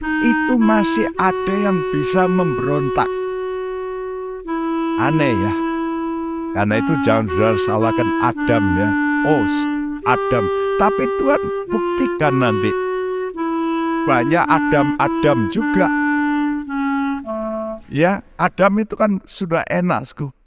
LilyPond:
\new Staff \with { instrumentName = "clarinet" } { \time 4/4 \tempo 4 = 108 dis'4 e'4 fis'2~ | fis'1 | e'1 | cis'4 fis'4 e'4 d'4~ |
d'2 g'2~ | g'4 f'4 fis'2 | e'2 d'4 e'4 | d'2 cis'4 a4 | }